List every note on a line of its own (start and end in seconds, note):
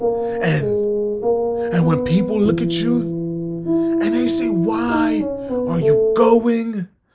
0.00 0.60 A#3
0.60 1.21 G#3
1.22 1.81 A#3
1.81 2.43 B3
2.44 3.65 E3
3.65 4.87 E4
4.90 5.19 D#4
5.19 5.49 C#4
5.49 5.79 B3
5.81 6.42 A3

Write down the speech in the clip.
And and when people look at you and they say, Why are you going